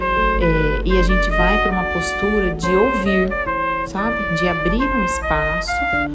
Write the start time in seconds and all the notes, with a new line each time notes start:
0.00 C5
0.40 B4
0.89 C5
1.08 D5
1.30 D#5
1.71 D5
2.62 C5
3.05 D#5
3.30 D5
3.46 C5
3.96 D5
4.78 C5
5.22 D#5
5.67 F5